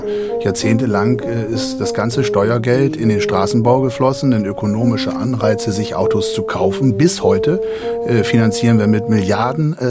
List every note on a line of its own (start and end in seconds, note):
0.00 0.28 G#3
0.28 0.58 A#3
0.61 0.88 C4
0.88 1.18 G#3
1.19 1.49 C#4
1.52 1.81 C4
1.81 2.11 A#3
2.11 2.41 G#3
2.41 2.71 F#3
2.71 3.01 D#3
3.01 3.61 G#3
3.63 4.79 C#4
4.79 5.39 C4
5.40 5.99 A#3
5.99 6.57 A3
6.57 7.17 G3
7.20 7.80 A3
7.81 9.61 A#3